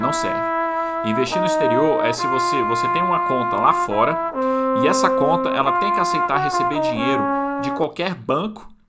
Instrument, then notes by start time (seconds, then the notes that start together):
trombone
0.00 E4
1.30 D#4
2.18 F4
3.90 E4
4.33 C4
5.65 F4
6.33 F#4
6.53 F4
6.74 D#4
6.95 C#4